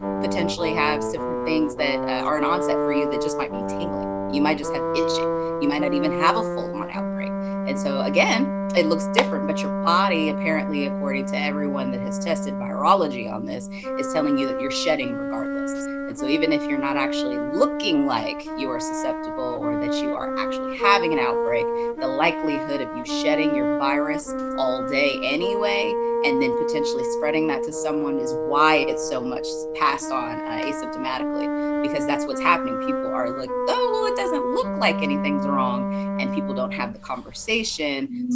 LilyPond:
\new Staff \with { instrumentName = "bassoon" } { \time 4/4 \tempo 4 = 52 g,8 a,8 b,8 c8 d4 g,4 | e4 f4 g2~ | g1 | c'4 cis'4 d'2 |
dis'4 d'8 c'8 ais4 dis'4 | d'4 c'4 ais2 | dis2 dis'4 d'4 | c'4 b4 g2 | }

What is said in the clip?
potentially have different things that uh, are an onset for you that just might be tingling. You might just have itching. You might not even have a full on outbreak. And so, again, it looks different, but your body, apparently, according to everyone that has tested virology on this, is telling you that you're shedding regardless. And so, even if you're not actually looking like you are susceptible or that you are actually having an outbreak, the likelihood of you shedding your virus all day anyway, and then potentially spreading that to someone is why it's so much passed on uh, asymptomatically because that's what's happening. People are like, oh, well, it doesn't look like anything's wrong. And people don't have the conversation mm.